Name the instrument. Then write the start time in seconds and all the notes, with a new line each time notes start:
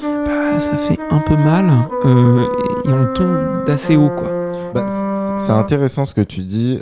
bassoon
0.00 D4
0.97 D#4
1.88 B3
2.84 C4
3.82 F3
4.73 G3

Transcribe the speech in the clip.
bah, ça fait un peu mal et on tombe d'assez haut quoi. Bah, c'est intéressant ce que tu dis.